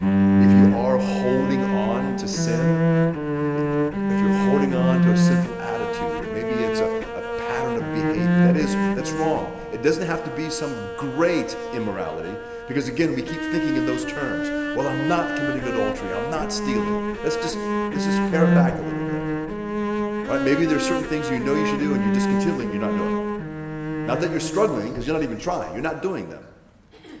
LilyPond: \new Staff \with { instrumentName = "cello" } { \time 4/4 \tempo 4 = 77 g,4 g2 e4 | d4 g4 f4 ais4 | a4 ais4 dis8 f8 g8 dis8 | ais1~ |
ais4 dis'4 d'4 dis'8 d'8 | c'8 ais8 gis4 ais8 gis8 g8 f8 | dis4 gis4 cis'8 c'8 ais8 gis8 | g4 gis4 dis2 | }